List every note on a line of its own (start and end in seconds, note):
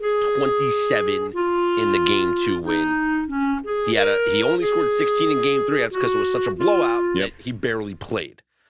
0.00 1.30 G#4
1.33 2.63 F4
2.63 3.27 D#4
3.27 3.60 C#4
3.63 3.95 G#4
3.95 4.59 A#4
4.59 5.89 G#4
5.90 6.55 F#4
6.56 7.21 F4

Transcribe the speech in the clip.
27 in the game two win. He had a he only scored 16 in game three. That's because it was such a blowout Yep. that he barely played.